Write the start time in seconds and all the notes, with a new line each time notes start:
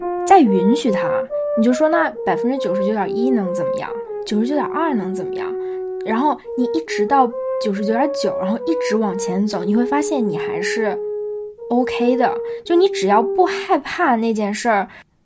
0.00 F4
0.45 A#4
0.85 C5
1.29 D5
1.69 D#5
2.14 A#4
2.54 C5
3.01 G4
3.42 C5
3.87 A#4
4.06 G#4
4.28 F#4
6.44 A#4
6.86 G#4
7.08 A#4
7.29 C5
7.73 C#5
8.57 B4
8.99 A#4
9.42 G#4
11.57 A#4
12.65 G#4
12.84 G4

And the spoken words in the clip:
再允许它，你就说那百分之九十九点一能怎么样？九十九点二能怎么样？然后你一直到九十九点九，然后一直往前走，你会发现你还是。OK 的，就你只要不害怕那件事儿，